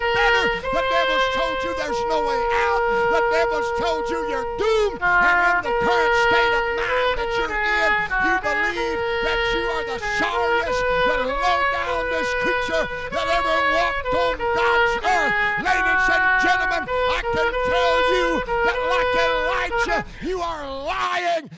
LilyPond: \new Staff \with { instrumentName = "oboe" } { \time 4/4 \tempo 4 = 96 ais'4 c''2 ais'4~ | ais'1 | f'4 ais'2 b'8 ais'8 | gis'4 fis'8 gis'8 ais'2 |
gis'8 ais'8 b'4 cis''4 b'4~ | b'4 cis''4. b'8 ais'4 | gis'4 fis'2 b'8 ais'8 | b'4. ais'8 b'4. ais'16 gis'16 | }